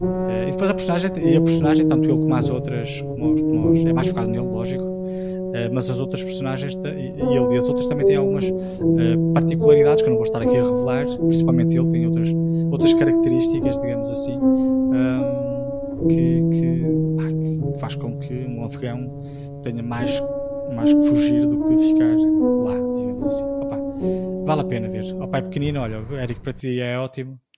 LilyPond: \new Staff \with { instrumentName = "tuba" } { \time 4/4 \tempo 4 = 75 fis4. e8 dis4 cis4 | dis8 e8 fis2.~ | fis4 b4 g8 fis8 e4 | a4 b4 e2 |
e'4 cis'4 c'4 cis'4 | e4 dis4 cis2~ | cis4 cis'4 d'4 dis'4 | b4 cis'4 fis2 | }